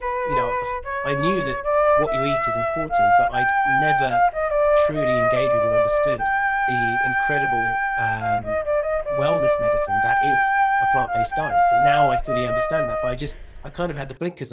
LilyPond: \new Staff \with { instrumentName = "flute" } { \time 4/4 \tempo 4 = 146 b'2 cis''2 | d''4 e''2 f''4 | g''2 f''8 dis''8 d''4 | dis''4 d''2 g''4~ |
g''1 | f''8 dis''8 d''8 dis''8 d''2 | g''2. f''8 g''16 gis''16 | f''4.~ f''16 dis''2~ dis''16 | }